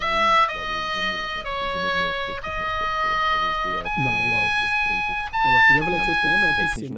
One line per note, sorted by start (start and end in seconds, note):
0.00 0.48 E5
0.48 1.44 D#5
1.44 2.41 C#5
2.43 3.84 D#5
3.84 5.29 G#5
5.32 5.80 A5
5.80 6.76 G#5